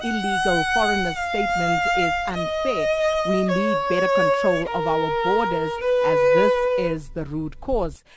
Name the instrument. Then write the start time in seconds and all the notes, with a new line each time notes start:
violin
0.00 F#5
1.15 F5
2.33 D#5
3.48 C#5
4.66 A#4
5.80 B4